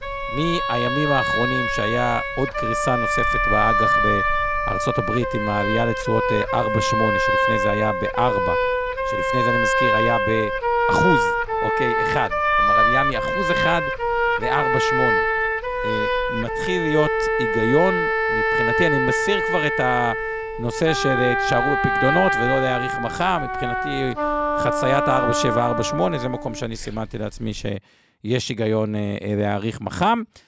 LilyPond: \new Staff \with { instrumentName = "oboe" } { \time 4/4 \tempo 4 = 72 cis''2. d''4~ | d''2~ d''16 c''4 b'8 c''16~ | c''4.~ c''16 b'4 c''4~ c''16~ | c''8. ais'4 a'4 d''4 c''16~ |
c''8. ais'8 a'4. b'4 a'16~ | a'1~ | a'4 g'2. | fis'4 d'2. | }